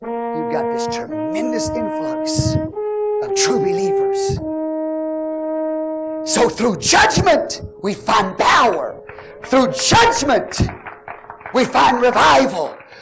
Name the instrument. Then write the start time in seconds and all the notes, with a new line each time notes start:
horn
0.01 A#3
1.08 D#4
2.72 G#4
3.27 G4
4.36 D#4
6.55 G#4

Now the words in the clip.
you've got this tremendous influx of true believers. So through judgment, we find power. Through judgment, we find revival.